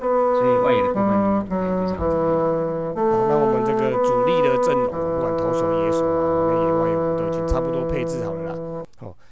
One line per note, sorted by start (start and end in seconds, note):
0.00 0.93 B3
0.93 1.43 G3
1.49 1.97 F#3
1.97 2.94 E3
2.94 3.91 A3
3.91 4.89 B3
4.91 8.84 E3